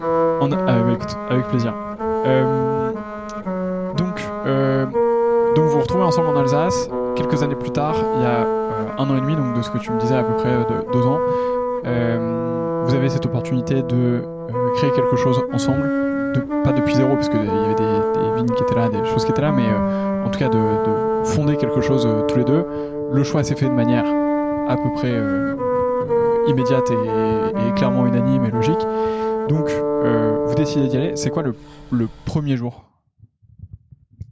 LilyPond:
\new Staff \with { instrumentName = "bassoon" } { \time 4/4 \tempo 4 = 61 e8 fis8 gis4 a4 gis8 fis8 | gis4 ais4 b4 b,4 | a4 gis4 a4 b4 | e2~ e8. b4 cis'16~ |
cis'8. d'4 a4 b8 a8 g16~ | g8. a4 d2~ d16 | d'4. cis'8 b8 ais8 b8 a8 | g4 a4 d2 | }